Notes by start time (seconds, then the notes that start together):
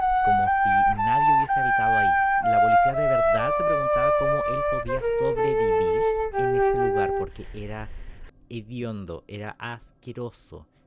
0.00 F#5
0.45 G5
0.97 A5
1.47 G5
2.42 F5
2.92 E5
3.37 D5
4.87 C5
5.00 A#4
5.35 A4
6.32 G4